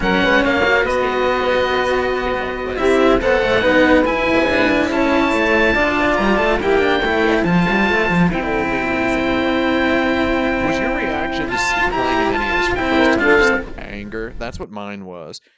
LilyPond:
<<
  \new Staff \with { instrumentName = "oboe" } { \time 4/4 \tempo 4 = 141 fis''4 f''4 dis''2~ | dis''2~ dis''8 e''4 fis''8~ | fis''4. gis''2 a''8~ | a''2~ a''8 ais''8 a''8 g''8~ |
g''4. a''2 g''8~ | g''1~ | g''2. a''4 | ais''4 a''4 g''4 f''4 | }
  \new Staff \with { instrumentName = "saxophone" } { \time 4/4 ais'8 b'8 cis''4 b'2~ | b'2~ b'8 g'4 c''8~ | c''8 b'2. cis''8~ | cis''4. d''2 g'8~ |
g'8 c''2.~ c''8~ | c''1~ | c''1~ | c''2~ c''8 ais'8 a'4 | }
  \new Staff \with { instrumentName = "cello" } { \time 4/4 cis'4. fis'2~ fis'8~ | fis'2~ fis'8 e'4 a'8~ | a'8 dis'4 e'2~ e'8~ | e'4. f'2 e'8 |
d'8 e'4 f'2 e'8~ | e'1~ | e'2. f'4 | g'4 f'4 e'4 f'8 a'8 | }
  \new Staff \with { instrumentName = "cello" } { \time 4/4 fis8 gis8 ais4 b2~ | b2~ b8 c'4 b8 | a8 b4 e'4 d'4 cis'8~ | cis'8 a4 d'4 g8 a8 ais8~ |
ais8 a4 f8 g8 a8 f8 c'8~ | c'1~ | c'2. f'4 | e'4 f'4 c'4 d'8 c'8 | }
>>